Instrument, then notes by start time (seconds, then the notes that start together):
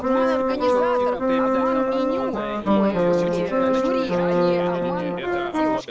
bassoon
0.00 C4
0.58 B3
1.19 C4
2.32 G#3
2.65 G3
2.93 F3
3.49 C4
4.08 F3
5.21 F4
5.53 D#4